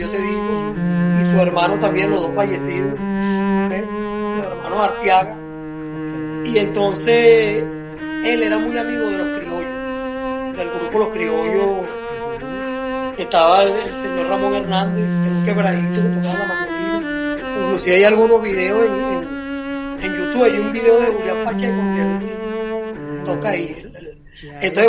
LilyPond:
\new Staff \with { instrumentName = "cello" } { \time 4/4 \tempo 4 = 81 gis4 f4 dis4 cis4 | g4 gis4 ais4 dis4~ | dis2~ dis8. dis'4 d'16~ | d'8. c'4. ais8 a4 ais16~ |
ais8. c'4 ais4 c'4 f16~ | f2 f'8 e'8 d'8 c'8 | ais4 c'4 cis'4 d'8 cis'8 | b8 a8 g4 a4 d4 | }